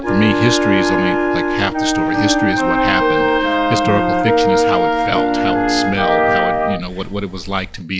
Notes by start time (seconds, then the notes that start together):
0.00 D4 F4 A#4 G#5
1.71 D#4 G5
2.12 D4
2.56 C4 C5
2.98 A#3
3.42 G#3 F5
3.82 F3
4.25 A#3 A#4
5.10 A#2 D4
5.54 G#4
5.93 D#3 A#3 G4 D#5